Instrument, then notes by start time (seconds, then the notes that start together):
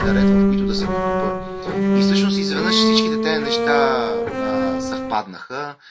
double bass
0.00 G3
0.85 F#3
1.71 G3
2.58 A3
3.42 A#3
4.29 C4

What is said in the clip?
наред, в които да се потопа. И всъщност изведнъж всичките тези неща а, съвпаднаха.